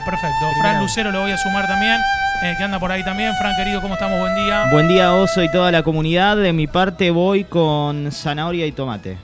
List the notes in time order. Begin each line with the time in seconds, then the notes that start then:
0.00 A5
0.96 G5
2.96 F#5
3.90 E5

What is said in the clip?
Perfecto. Primera Fran vez. Lucero lo voy a sumar también. eh, que anda por ahí también. Fran, querido, ¿cómo estamos? Buen día. Buen día, Oso y toda la comunidad. De mi parte voy con zanahoria y tomate.